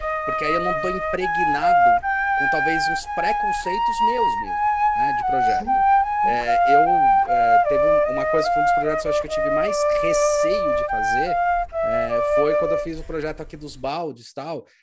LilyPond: \new Staff \with { instrumentName = "flute" } { \time 4/4 \tempo 4 = 149 dis''2. gis''4 | f''4 g''2~ g''8 gis''8~ | gis''4 ais''2 gis''4~ | gis''4 fis''4 g''4 gis''4 |
f''4 g''4 f''4 d''4 | dis''4 f''4 dis''8 d''8 dis''4 | d''2. g''4 | f''4 e''4 d''2 | }